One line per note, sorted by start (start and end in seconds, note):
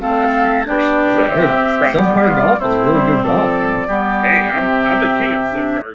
0.00 0.67 A3
0.00 0.65 C4
0.00 0.66 A4
0.00 0.65 F5
0.65 1.29 B3
0.65 1.29 D4
0.65 2.27 G4
0.65 1.29 D5
1.29 1.93 C4
1.29 1.93 E5
1.93 2.59 G3
1.93 2.58 B3
1.93 2.60 D5
2.27 2.58 F4
2.58 2.92 A3
2.58 3.88 C4
2.58 3.23 E4
2.58 3.23 C5
2.92 3.24 G3
3.23 3.88 F3
3.23 3.87 A4
3.23 4.52 D5
3.87 4.52 G3
3.87 4.52 B3
3.87 5.80 G4
4.52 5.82 C3
4.52 5.49 C4
4.52 5.82 E5
5.50 5.82 D4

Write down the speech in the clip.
the last few years. It So, really Hey, has. subpar golf is really good golf, man. Hey, I'm I'm the king of subpar